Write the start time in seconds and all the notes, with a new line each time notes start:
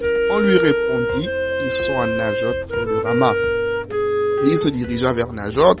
0.00 A#4
1.22 C5
2.69 A#4
2.85 A4
3.04 A#4
3.88 G#4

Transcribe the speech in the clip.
On lui répondit, ils sont à Najot près de Rama. Et il se dirigea vers Najot